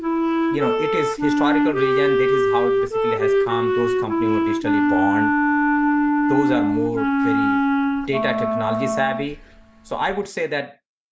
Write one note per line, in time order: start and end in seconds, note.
0.00 0.57 E4
0.57 1.15 A4
1.17 1.73 D4
1.73 2.88 G4
2.90 3.19 A4
3.19 3.47 G4
3.47 4.04 F#4
4.06 4.62 E4
4.62 6.92 D4
6.92 8.07 C#4
8.10 9.25 A3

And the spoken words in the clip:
you know it is historical region that is how it basically has come. Those companies were digitally born. Those are more very data technology savvy. So i would say that